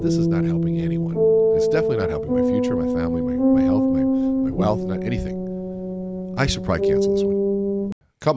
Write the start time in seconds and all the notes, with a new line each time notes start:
0.00 E3
1.14 A3
2.27 B3
3.37 C4
4.56 F#3
6.77 G3